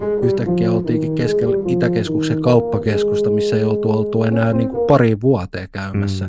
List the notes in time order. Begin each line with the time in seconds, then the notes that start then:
0.00 G#3
0.20 G3
0.46 F3
0.84 D#3
1.22 G#3
1.43 G3
1.64 F3
2.05 D#3
2.43 A#3
2.88 G#3
4.31 C#4
4.52 C4
4.73 A#3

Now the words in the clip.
yhtäkkiä oltiinkin keskellä Itäkeskuksen kauppakeskusta, missä ei oltu oltu enää niin kuin pari vuoteen käymässä,